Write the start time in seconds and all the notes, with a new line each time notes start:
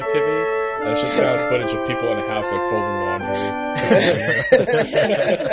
0.00 A3 A4 C#5 E5
0.79 D4 D5 F5
1.58 E4 G4 C5 G5
2.40 F4 A5
3.19 B3 D4 D5 G5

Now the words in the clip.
activity, and it's just found footage of people in a house like folding laundry. I